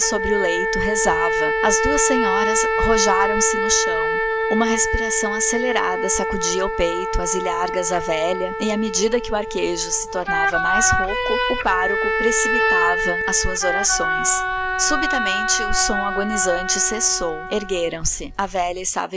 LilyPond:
\new Staff \with { instrumentName = "oboe" } { \time 4/4 \tempo 4 = 107 a'1~ | a'1~ | a'1~ | a'1~ |
a'2~ a'16 g'8 fis'4 b'16~ | b'8. a'2.~ a'16~ | a'16 g'8 fis'2.~ fis'16~ | fis'1 | }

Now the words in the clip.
sobre o leito, rezava. As duas senhoras rojaram-se no chão. Uma respiração acelerada sacudia o peito, as ilhargas da velha, e à medida que o arquejo se tornava mais rouco, o pároco precipitava as suas orações. Subitamente, o som agonizante cessou. Ergueram-se. A velha estava